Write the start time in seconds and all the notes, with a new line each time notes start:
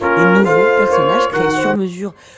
0.00 A#3 C#4 F4 A#4
0.44 A3 F4 C5 F5
0.89 A#3 C#5
1.32 D#3 F#4 A#4 F#5
1.55 C5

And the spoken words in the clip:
des nouveaux personnages créés sur mesure